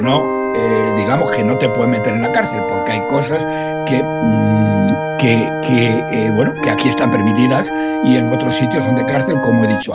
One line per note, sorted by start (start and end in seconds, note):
0.00 0.55 C4
0.00 2.19 D#4
0.00 1.11 G4
0.00 1.10 C5
0.55 1.10 A#3
1.10 2.20 G#3
1.10 2.20 C5
1.10 3.29 F5
2.20 3.29 A#3
2.20 3.27 D4
2.20 8.75 A#4
3.27 6.57 D#3
3.27 6.55 D#4
3.27 6.55 G5
6.55 7.66 D4
6.55 7.65 F4
6.55 7.64 G#5
7.65 9.83 D#4
7.65 8.72 D#4
7.65 9.29 G5
8.72 9.81 C4
8.72 9.83 C5
9.32 9.83 G#5